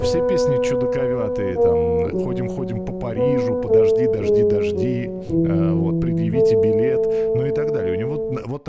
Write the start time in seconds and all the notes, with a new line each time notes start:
0.00 B3
1.55 A#3
2.11 F#3
3.15 B3
3.67 A3
4.22 G#3
4.74 F#3
5.28 E3
6.32 A3